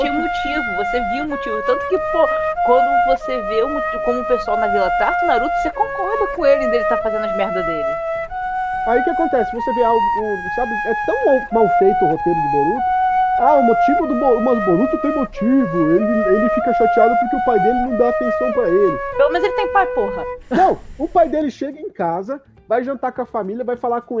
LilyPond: \new Staff \with { instrumentName = "flute" } { \time 4/4 \tempo 4 = 94 f''2 cis''4 dis''4 | f''4 dis''2 f''4~ | f''4 cis''4 dis''4 e''4~ | e''4 fis''2 ais''4 |
gis''2 f''8 fis''8 gis''4 | fis''4 f''4 dis''2 | cis''4 dis''4 f''4 fis''4 | dis''4 cis''4 b'2 | }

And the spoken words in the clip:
Tinha motivo, você viu o motivo. Tanto que, pô, quando você vê o, como o pessoal na vila trata o Naruto, você concorda com ele dele tá fazendo as merdas dele. Aí o que acontece? Você vê algo, sabe, é tão mal, feito o roteiro de Boruto ah, o motivo do Boruto. Mas Boruto tem motivo. Ele, ele fica chateado porque o pai dele não dá atenção para ele. Pelo menos ele tem pai, porra. Não, o pai dele chega em casa, vai jantar com a família, vai falar com